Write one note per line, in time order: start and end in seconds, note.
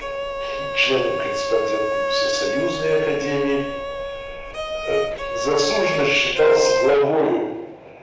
0.00 4.53 C#5
4.53 5.14 D#5
5.17 6.34 C#5
6.34 6.95 C5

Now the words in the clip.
членом-корреспондентом Всесоюзной академии, э, заслуженно считался главой